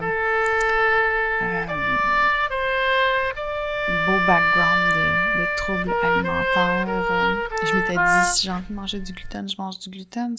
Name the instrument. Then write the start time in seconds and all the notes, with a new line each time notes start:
oboe
0.00 A4
1.67 D5
2.49 C5
3.35 D5
5.86 A#4
6.23 C5
6.86 A#4
7.50 A4
7.95 F4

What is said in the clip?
Euh, euh, beau background de, troubles alimentaires. Euh, je m'étais dit, si j'ai envie de manger du gluten, je mange du gluten.